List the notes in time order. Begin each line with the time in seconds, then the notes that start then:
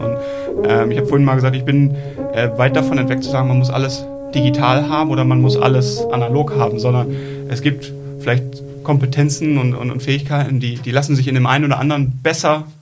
0.00 C#4
0.56 G#3
1.08 C#3
2.17 C#4
2.69 C4
3.26 C#4
4.35 D4
4.88 D#4
5.42 G#3
5.96 A#3
6.49 G#3
7.02 C#3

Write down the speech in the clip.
Und ähm, ich habe vorhin mal gesagt, ich bin äh, weit davon entweg zu sagen, man muss alles digital haben oder man muss alles analog haben, sondern es gibt vielleicht Kompetenzen und, und, und Fähigkeiten, die, die lassen sich in dem einen oder anderen besser,